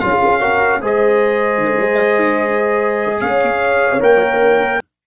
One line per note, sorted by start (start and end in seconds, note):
0.00 0.81 C#4
0.00 0.40 F4
0.00 0.40 G#4
0.00 0.80 F5
0.40 0.80 F#4
0.40 0.80 A#4
0.81 3.21 G#3
0.81 4.00 G#4
0.81 3.21 C5
0.81 3.20 D#5
3.20 4.01 C#4
3.20 4.80 C#5
3.20 4.00 F5
4.00 4.80 A#3
4.00 4.80 A#4
4.00 4.80 G5